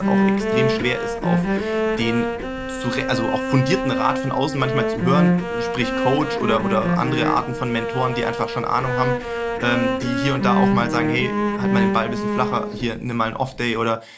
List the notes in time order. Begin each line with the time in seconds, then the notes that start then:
0.01 G3
0.39 A3
0.81 A#3
1.24 F3
1.43 G3
1.59 A3
1.99 A#3
2.41 C4
4.58 A3
5.01 F3
5.39 A#3
5.81 C4
6.21 A#3
6.40 G#3
6.60 G3
6.84 F3
6.99 D#3
7.38 A#3
8.84 B3
9.21 A#3
9.61 C4
10.03 C#4
10.40 G3
10.80 D#3
11.19 G#3
11.59 G3
11.98 G#3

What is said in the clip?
auch extrem schwer ist, auf den zu, also auch fundierten Rat von außen manchmal zu hören, sprich Coach oder, oder andere Arten von Mentoren, die einfach schon Ahnung haben, ähm, die hier und da auch mal sagen, hey, halt mal den Ball ein bisschen flacher, hier nimm mal einen Off-Day oder